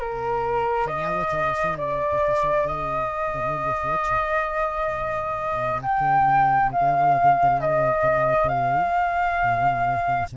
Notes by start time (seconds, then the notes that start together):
0.00 A#4
0.87 D#5
1.77 D5
2.67 D#5
5.81 G5
6.71 F5
7.60 D#5
8.48 F5